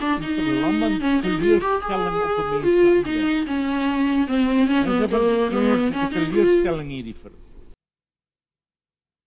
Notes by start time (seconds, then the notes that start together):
0.00 D4
0.21 D#4
1.00 C#4
1.23 D#4
1.41 F4
1.61 G4
1.81 G#4
2.63 F4
3.05 D#4
3.46 C#4
4.27 C4
4.67 C#4
4.85 B3
5.11 A#3
5.51 B3
5.92 C#4
6.11 D#4
6.33 F4